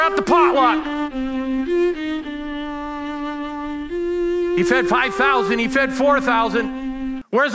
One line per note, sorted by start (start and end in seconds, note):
0.01 0.26 G4
0.26 0.54 F4
0.54 0.81 D#4
0.83 1.10 D4
1.11 1.66 C4
1.66 1.94 F4
1.94 2.21 D#4
2.24 3.89 D4
3.89 5.01 F4
5.03 5.58 G4
5.60 7.21 C4